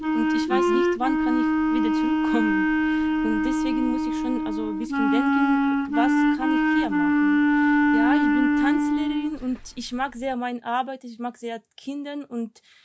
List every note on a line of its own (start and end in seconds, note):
0.00 0.47 D#4
0.47 0.96 F4
0.99 4.89 D#4
4.89 5.87 C#4
5.89 6.37 D4
6.37 6.86 D#4
6.88 9.34 D4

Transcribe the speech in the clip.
Und ich weiß mhm. nicht, wann kann ich wieder zurückkommen. Und deswegen muss ich schon also ein bisschen denken, was kann ich hier machen? Ja, ich bin Tanzlehrerin und ich mag sehr meine Arbeit, ich mag sehr Kindern und